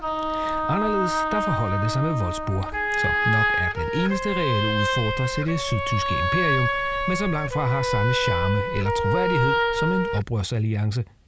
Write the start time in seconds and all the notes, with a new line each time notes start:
0.00 D#4
2.72 G#4
3.74 A#4
4.09 C5
5.46 C#5
7.51 B4
8.84 A#4